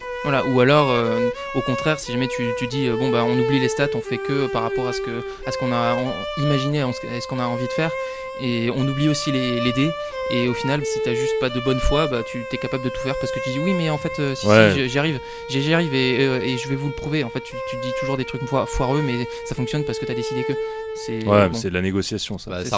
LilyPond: \new Staff \with { instrumentName = "violin" } { \time 4/4 \tempo 4 = 89 b'4 cis''8 b'8 cis''4 b'4 | a'2 g'2 | c''4 d''4 c''2~ | c''4 d''2 c''8 ais'8 |
a'4 d''4 c''2~ | c''2 ais'2~ | ais'2 c''4 ais'4~ | ais'4 a'2. | }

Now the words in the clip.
Voilà. Ou alors, euh, au contraire, si jamais tu, tu dis, euh, bon, bah, on oublie les stats, on fait que par rapport à ce que à ce qu'on a en- imaginé, à ce qu'on a envie de faire, et on oublie aussi les, les dés. Et au final, si t'as juste pas de bonne foi, bah, tu es capable de tout faire parce que tu dis, oui, mais en fait, euh, si, Ouais. si, j'y- arrive, j'y j'y arrive et, euh, et je vais vous le prouver. En fait, tu, tu dis toujours des trucs foi- foireux, mais ça fonctionne parce que t'as décidé que. C'est ouais, bon. c'est de la négociation ça. Bah, ça ça.